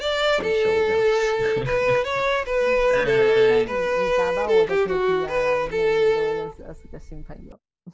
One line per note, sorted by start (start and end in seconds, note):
0.00 0.41 D5
0.42 1.64 A4
1.65 2.04 B4
2.04 2.45 C#5
2.46 3.05 B4
3.05 3.66 A4
3.67 4.47 B4
4.47 4.67 A4
4.69 4.88 G4
4.88 5.28 F#4
5.28 5.69 B4
5.71 6.52 A4